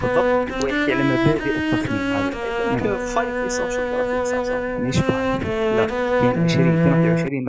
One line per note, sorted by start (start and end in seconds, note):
0.01 0.47 B3
0.49 0.69 C4
0.69 0.89 D4
0.89 1.35 E4
1.39 1.85 D#4
1.87 2.32 C#4
2.32 2.78 A#3
2.79 4.94 B3
4.94 5.40 C4
5.43 5.89 A3
5.89 6.35 B3
6.35 7.27 E3